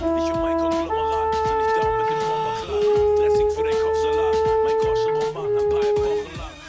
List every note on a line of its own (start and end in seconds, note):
0.00 0.88 E4
0.88 2.67 A4
2.68 3.56 G#4
3.56 5.35 A4
5.36 6.25 G#4